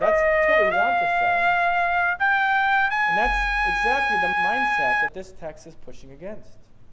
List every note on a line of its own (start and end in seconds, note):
0.00 0.71 D#5
0.71 2.17 F5
2.19 2.90 G5
2.90 5.09 G#5